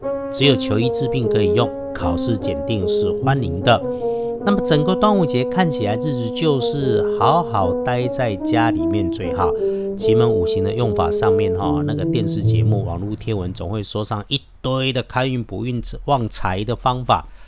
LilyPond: \new Staff \with { instrumentName = "tuba" } { \time 4/4 \tempo 4 = 150 cis'4 c'4 ais4 gis4 | cis'4 c'4 cis'4 gis4 | cis4 cis'8 b8 ais4 b4~ | b1~ |
b8 ais8 gis4 ais4 b4 | cis'4 dis'4 e'4 b8 a8 | g4 a2 gis4 | a4 d4 e4 a,4 | }